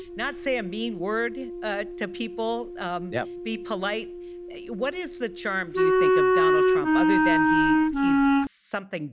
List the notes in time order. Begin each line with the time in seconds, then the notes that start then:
0.00 F4
5.74 F#4
6.81 D#4
7.90 C#4